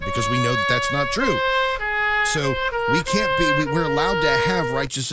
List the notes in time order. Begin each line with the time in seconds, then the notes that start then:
0.01 C#5
1.18 C5
1.79 G#4
2.42 C5
2.71 A#4
3.06 C5
3.65 A#4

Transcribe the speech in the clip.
because we know that that's not true. So we can't be we, we're allowed to have righteous